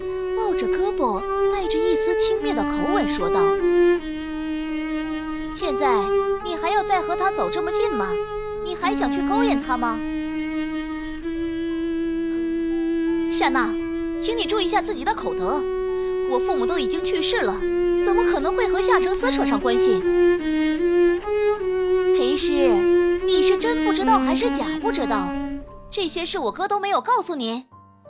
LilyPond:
\new Staff \with { instrumentName = "viola" } { \time 4/4 \tempo 4 = 75 fis'4. g'8 a'4 d'4 | g'8 f'8 dis'2 g'4 | gis'2. cis'4 | dis'2 e'2~ |
e'2. fis'4~ | fis'2 f'4 fis'4 | cis'8 fis'8 f'8 dis'8 f'8 gis'8 fis'4 | f'4 fis'8 dis'8 c'8 cis'16 dis'16 cis'4 | }